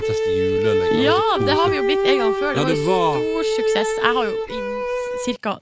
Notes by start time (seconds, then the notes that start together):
0.00 A4
1.33 G4
2.68 A4
4.49 B4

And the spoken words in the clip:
å teste juleøl. Ja, det har vi jo blitt en gang før. Det Ja, var jo stor suksess. Jeg har jo ca.